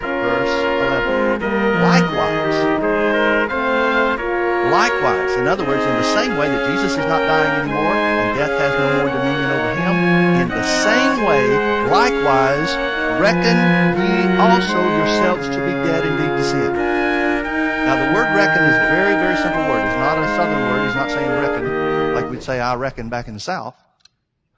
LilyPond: <<
  \new Staff \with { instrumentName = "oboe" } { \time 4/4 \tempo 4 = 86 ais'2 dis''2 | c''4 f''4 cis''2 | dis''4 f''4 g''4 gis''4 | f''4 fis''4 gis''4 fis''4 |
gis''8 fis''8 f''4 fis''4 gis''4 | fis''2 f''2 | gis''4 g''2.~ | g''4 f''2 dis''4 | }
  \new Staff \with { instrumentName = "trumpet" } { \time 4/4 f'2 ais'4 gis'8 g'8 | gis'8 ais'8 c''4 ais'2 | gis'2 ais'4 c''4 | gis'4 cis''2 dis''8 cis''8 |
c''4 cis''2 b'4 | ais'4 c''4 gis'2 | ais'1 | c''2 ais'8 gis'8 g'4 | }
  \new Staff \with { instrumentName = "horn" } { \time 4/4 cis'4. c'8 ais4 dis'4~ | dis'4 c'4 f'4 fis'4 | dis'4 cis'2 dis'4 | cis'4. dis'8 f'4 dis'4 |
gis'2 cis'8 dis'8 f'4~ | f'4 dis'4 cis'4 f'4~ | f'4 dis'2.~ | dis'2 d'4 ais4 | }
  \new Staff \with { instrumentName = "cello" } { \time 4/4 ais4. gis8 g8 f8 dis4 | gis4 a4 ais2 | c'4 cis'4 ais4 gis4 | cis'8 c'8 ais4 f4 c'4 |
gis4 cis'4 ais4 f4 | fis4 gis4 cis2 | d'4 dis'4 dis4 dis'8 d'8 | c'8 ais8 gis4 ais4 dis4 | }
>>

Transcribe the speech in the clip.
verse 11. Likewise. Likewise. In other words, in the same way that Jesus is not dying anymore and death has no more dominion over him, in the same way, likewise, reckon ye also yourselves to be dead indeed to sin. Now the word reckon is a very, very simple word. It's not a southern word. He's not saying reckon like we'd say I reckon back in the south.